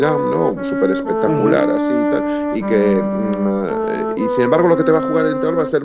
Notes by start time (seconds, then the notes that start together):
0.00 B3
0.55 C#4
1.03 A3
1.55 D4
2.60 G3
3.67 A3
4.16 B3
4.67 C4